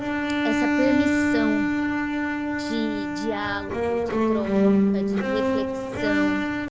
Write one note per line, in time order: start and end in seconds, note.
0.00 3.70 D4
3.72 4.09 A#3
4.10 4.45 A3
4.45 5.19 G3
5.20 5.94 C4
5.95 6.68 D4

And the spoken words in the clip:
essa permissão de diálogo, de troca, de reflexão.